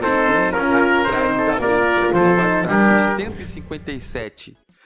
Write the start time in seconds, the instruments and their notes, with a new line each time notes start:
0.00 double bass C4, horn D#4, oboe A4, trumpet C5
0.51 double bass C#4, horn F4, trumpet A#4, oboe A#4
1.04 horn D#4, trumpet C5
1.10 double bass C4
1.37 oboe A4
1.58 double bass A#3, horn F4, oboe A#4, trumpet D5
2.13 double bass F3, oboe A4, trumpet C5
2.39 horn D#4
2.65 double bass G3, horn D4, oboe G4, trumpet A#4